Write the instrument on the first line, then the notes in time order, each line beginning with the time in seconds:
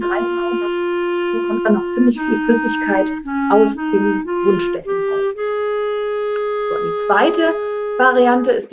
clarinet
0.00 F4
2.14 D#4
3.22 C#4
3.74 D#4
4.24 F4
4.85 G4
5.34 G#4